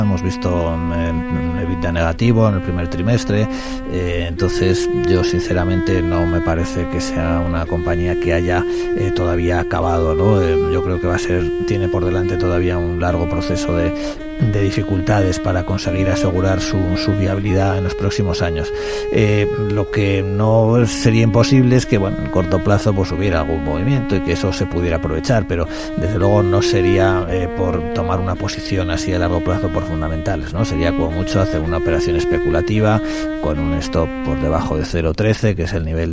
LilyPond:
\new Staff \with { instrumentName = "viola" } { \time 4/4 \tempo 4 = 55 b2 c'2 | f'4 e'4 c'4 f'4~ | f'4 g'4 f'2 | d'4 dis'4. d'8 dis'4 |
gis'2. cis'4 | dis'4 cis'2~ cis'8 dis'8 | f'4 ais4 dis'2 | cis'8 dis'8 f'4 dis'8. cis'16 c'4 | }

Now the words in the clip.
Hemos visto eh, EBITDA negativo en el primer trimestre. entonces, yo sinceramente no me parece que sea una compañía que haya todavía acabado. ¿no? yo creo que va a ser, tiene por delante todavía un largo proceso de de dificultades para conseguir asegurar su, viabilidad en los próximos años. Eh, lo que no sería imposible es que, bueno, en corto plazo pues hubiera algún movimiento y que eso se pudiera aprovechar, pero desde luego no sería eh, por tomar una posición así a largo plazo por fundamentales, ¿no? Sería como mucho hacer una operación especulativa con un stop por debajo de 0.13, que es el nivel